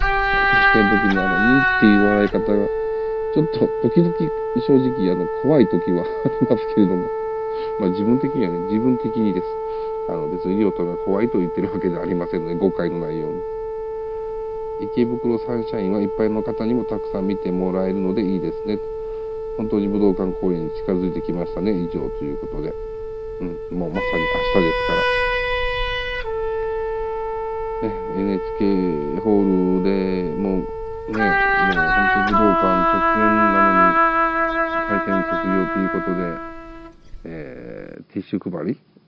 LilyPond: \new Staff \with { instrumentName = "oboe" } { \time 4/4 \tempo 4 = 52 g'4 fis'4 a'2~ | a'1~ | a'1~ | a'1~ |
a'1~ | a'8. b'2 a'4~ a'16~ | a'2. g'8 fis'8 | e'1 | }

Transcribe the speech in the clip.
握手会の時のあの、にっていう笑い方が、ちょっと時々正直あの怖い時はありますけれども、まあ自分的にはね、自分的にです。あの別にリオトンが怖いと言ってるわけではありませんので、誤解のないように。池袋サンシャインはいっぱいの方にもたくさん見てもらえるのでいいですね。本当に武道館公演に近づいてきましたね、以上ということで。うん、もうまさに明日ですから。ね、NHK ホールでも うね、もう本当に武道館直前なのに、パイセン卒業ということで、えー、ティッシュ配り